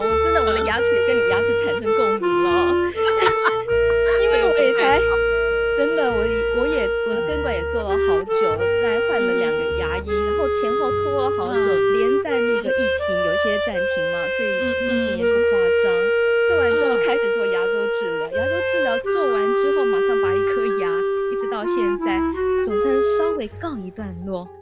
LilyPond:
\new Staff \with { instrumentName = "clarinet" } { \time 4/4 \tempo 4 = 82 a'4 ais'4. a'8 f'4 | a'4 ais'2.~ | ais'2~ ais'8. g'8 a'8 ais'16~ | ais'4.~ ais'16 gis'2 g'16~ |
g'8. ais'8 c''8 d''4 c''4~ c''16~ | c''8. ais'2.~ ais'16~ | ais'4 c''4 g'2~ | g'4. f'8 e'8 fis'8 gis'4 | }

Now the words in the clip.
我真的我的牙齿也跟你牙齿产生共鸣了，因为我也才真的我我也我的根管也做了好久，再换了两个牙医，然后前后拖了好久，连带那个疫情有一些暂停嘛，所以一年不夸张。做完之后开始做牙周治疗，牙周治疗做完之后马上拔一颗牙，一直到现在总算稍微告一段落。